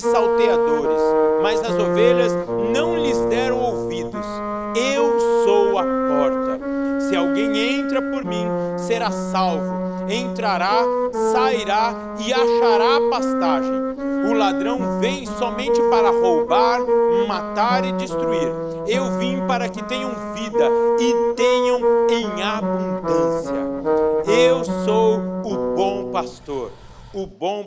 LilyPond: \new Staff \with { instrumentName = "bassoon" } { \time 4/4 \tempo 4 = 73 ais4 dis4 f4 ais,4~ | ais,4 gis4 ais4 c'4 | cis'2 f4 fis4~ | fis4 b8 a8 gis4 ais4 |
c'4 cis'4 fis8 gis8 ais4 | b8 ais8 gis8 fis8 e4 fis4 | gis4 ais4 b8 ais8 gis8 fis8 | e8 cis8 dis8 e8 fis4 b,4 | }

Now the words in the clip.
salteadores, mas as ovelhas não lhes deram ouvidos. Eu sou a porta. Se alguém entra por mim, será salvo. Entrará, sairá e achará pastagem. O ladrão vem somente para roubar, matar e destruir. Eu vim para que tenham vida e tenham em abundância. Eu sou o bom pastor. O bom